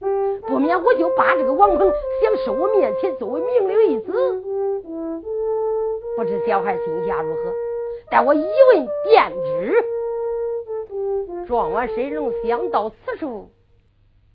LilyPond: \new Staff \with { instrumentName = "horn" } { \time 4/4 \tempo 4 = 149 g'4 a'8 b'8 c''2 | d''4 c''2. | b'4 a'4 fis'4 g'4 | e'4 a'2 ais'4~ |
ais'1 | dis''2 d''4 c''4 | ais'2~ ais'8 a'8 g'4 | f'8 ais'4 a'8 ais'2 | }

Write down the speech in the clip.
不免我就把这个王鹏想收我面前作为明灵一子。不知小孩心下如何？待我一问便知。状元神龙想到此处。